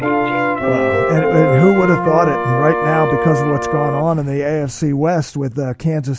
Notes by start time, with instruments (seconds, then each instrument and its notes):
0.00 tuba D4, trombone F4, horn A4, trumpet F5
0.29 horn B4
0.55 tuba C4, trumpet E5
0.62 trombone G4, horn C5
0.91 tuba A#3
1.16 tuba A3, trombone C4, trumpet F5
1.47 tuba G3
1.74 tuba F3, trombone F4, horn A#4
2.03 horn A4, trumpet D5
2.30 tuba A#3, horn A#4